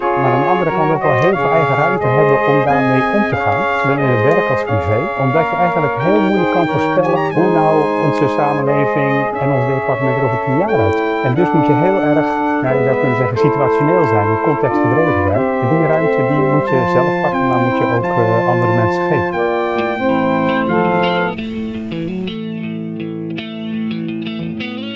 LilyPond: <<
  \new Staff \with { instrumentName = "trumpet" } { \time 4/4 \tempo 4 = 90 cis''4. dis''8 f''4 dis''4 | gis''4 f''4 dis''4 f''4~ | f''4 g''4. gis''16 ais''16 gis''4~ | gis''4 dis''4 e''2 |
g''4 fis''2 e''4 | c''2 d''4 e''4~ | e''4 a''4 g''4 a''4~ | a''4 g''2 f''4 | }
  \new Staff \with { instrumentName = "saxophone" } { \time 4/4 gis'4 ais'8 c''8 cis''4 c''4 | dis''4 cis''4 c''4 cis''4~ | cis''4. c''8 cis''4 c''4~ | c''2 cis''2~ |
cis''4 a'2 b'4 | a'2~ a'8 b'8 c''4~ | c''1~ | c''4 d''4 c''2 | }
  \new Staff \with { instrumentName = "saxophone" } { \time 4/4 f'4 fis'4 gis'2~ | gis'1 | ais'4. gis'8 ais'8 g'8 dis'4~ | dis'4 gis'2 a'4 |
e'4 d'2 b4 | e'2 f'4 g'4 | c'4 f'4. e'8 f'4~ | f'2 e'4 a'4 | }
  \new Staff \with { instrumentName = "tuba" } { \time 4/4 cis'4 fis4 cis4 gis4 | c'4 cis'4 gis4 cis'4 | ais4 dis'4 dis4 gis4~ | gis2 cis'2 |
a4 d'2 gis4 | a2 d'4 c'8 ais8 | a8 g8 f4 c'4 f4~ | f4 ais4 c'4 f4 | }
>>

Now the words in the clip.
maar aan de andere kant ook wel heel veel eigen ruimte hebben om daarmee om te gaan, zowel in het werk als privé, omdat je eigenlijk heel moeilijk kan voorspellen hoe nou onze samenleving en ons departement er over tien jaar uit. En dus moet je heel erg, nou, je zou kunnen zeggen, situationeel zijn en contextgedreven zijn. En die ruimte die moet je zelf pakken, maar moet je ook eh, andere mensen geven.